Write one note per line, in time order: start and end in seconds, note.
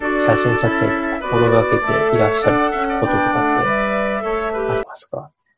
0.00 0.60 D4
0.00 0.61 F#4
0.00 1.20 A4
0.00 0.62 D5
0.60 1.20 C#4
0.60 1.21 E4
0.60 1.21 E5
1.20 1.81 B3
1.20 1.82 F#4
1.20 1.50 B4
1.20 1.82 D5
1.51 2.11 D5
1.81 2.41 A3
1.81 3.03 A4
1.81 2.42 E5
2.14 2.41 C#5
2.41 2.73 D4
2.41 2.71 D5
2.41 3.02 F#5
2.71 3.04 C#4
2.71 2.86 E5
2.88 4.24 D5
3.03 3.33 B3
3.03 3.62 D4
3.03 3.33 G5
3.33 3.62 A3
3.33 3.63 F#5
3.62 4.23 G3
3.62 4.20 B4
3.62 4.83 E5
4.20 4.83 A3
4.20 4.50 A4
4.20 4.53 C#5
4.53 4.83 G4
4.53 4.83 B4